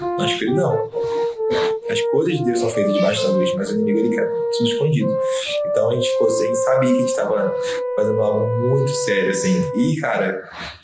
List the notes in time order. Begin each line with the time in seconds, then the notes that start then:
0.00 F4
0.46 G4
0.68 A4
0.92 A#4
1.36 A4
1.82 A#4
2.28 F4
2.71 D5
3.14 C5
3.65 A#4
4.99 C5
5.45 D5
5.91 C5
7.24 B4